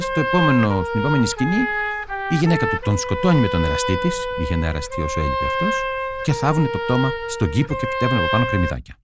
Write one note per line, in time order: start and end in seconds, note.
0.00 0.68 C5
0.68 1.36 A#4
1.36 2.06 G#4
2.08 2.43 G4
2.44 2.79 A4
2.82 4.90 B4
4.90 6.28 C5
6.28 7.67 A#4
7.69 8.73 C5